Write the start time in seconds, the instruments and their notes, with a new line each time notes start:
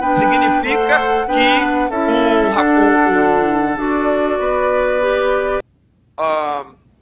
0.00 bassoon B3, clarinet D4, oboe B4, flute G5
0.62 bassoon A3, clarinet A4, oboe C5, flute F#5
1.26 bassoon B3, clarinet D4, oboe B4, flute G5
1.58 flute F#5
1.89 bassoon C#4, clarinet E4, oboe A4, flute E5
2.52 clarinet D4, bassoon D4, flute F#5
3.12 bassoon D3
3.76 bassoon D4, clarinet F#4, flute D5
4.39 bassoon B3, oboe B4
5.00 clarinet G4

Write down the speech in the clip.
Significa que o. o, o ah,